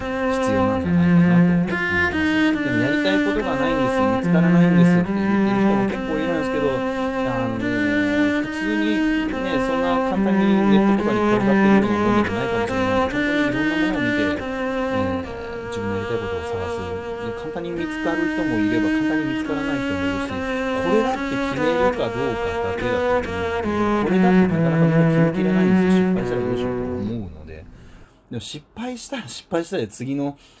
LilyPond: \new Staff \with { instrumentName = "cello" } { \time 4/4 \tempo 4 = 71 c'4 f4 f'8 dis'8 d'4 | c'4 f4 g4 c'4~ | c'4 d'4 dis'4 c'4 | g4 gis8 g8 gis8 ais8 c'8 d'8 |
dis'8 d'8 c'4 ais2~ | ais4 dis'2 cis'4 | c'4 cis'8 b8 ais4 b8 ais8 | gis8 fis8 e4 fis4 b,4 | }